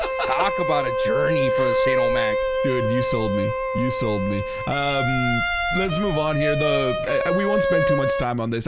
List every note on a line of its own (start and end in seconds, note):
0.01 4.70 C5
4.70 5.88 F5
5.88 7.06 D#5
7.07 8.25 C#5